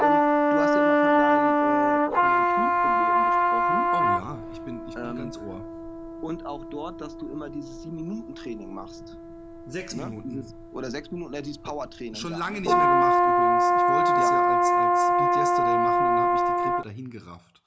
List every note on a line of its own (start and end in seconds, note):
0.00 2.11 D4
2.15 4.22 F4
4.22 12.64 E4
12.66 16.83 F4